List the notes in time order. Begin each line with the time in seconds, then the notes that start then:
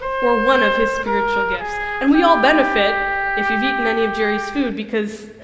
0.00 C5
1.05 A#4
1.58 G#4
2.12 G4